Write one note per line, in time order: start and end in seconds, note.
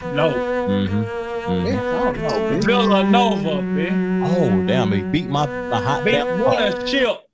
0.01 0.86 B3
0.88 1.71 A#3
1.71 2.14 B3
2.16 2.58 A3
2.58 3.43 G3
3.43 5.35 F#3
5.35 7.06 B3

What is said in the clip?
no. Mm-hmm. hmm Man, I don't know, bitch. Villanova, bitch. Oh damn! He beat my my hot Beat damn. won a ship,